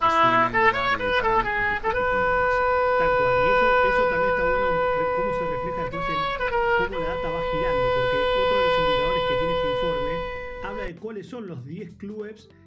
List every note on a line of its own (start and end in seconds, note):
0.00 0.49 E4
0.52 0.73 A4
0.73 0.97 C#5
0.99 1.23 B4
1.23 1.43 A4
1.43 1.80 G#4
1.83 1.93 A4
1.93 5.91 B4
5.91 6.39 C#5
6.39 6.51 B4
6.51 6.87 A#4
6.91 10.88 B4